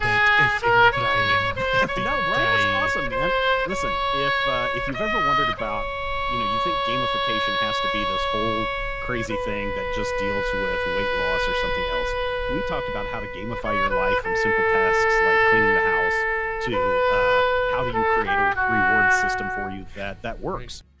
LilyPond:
\new Staff \with { instrumentName = "oboe" } { \time 4/4 \tempo 4 = 97 gis'4 ais'8 cis''4 c''8 cis''4~ | cis''4 c''4 cis''2 | dis''4 cis''2.~ | cis''2. b'4~ |
b'1~ | b'2 cis''8 b'8 a'4~ | a'2. b'4~ | b'4 a'8 g'8 fis'2 | }